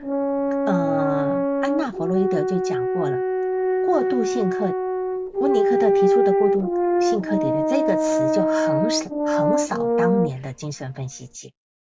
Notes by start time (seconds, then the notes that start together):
0.00 C#4
1.92 F#4
5.34 G4
6.62 F4
7.18 D#4
9.09 D4
9.70 A#3